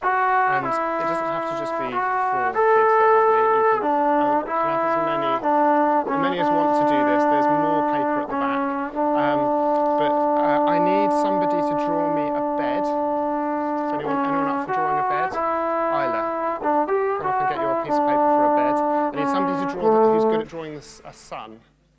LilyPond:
\new Staff \with { instrumentName = "trombone" } { \time 4/4 \tempo 4 = 94 fis'4 e'2 fis'4 | a'2 d'4 e'4~ | e'8 d'4 cis'8 d'2~ | d'4 cis'4 d'2~ |
d'1~ | d'2 cis'4 fis'4 | e'2 d'8 g'8 fis'8 e'8 | d'2 cis'4 a4 | }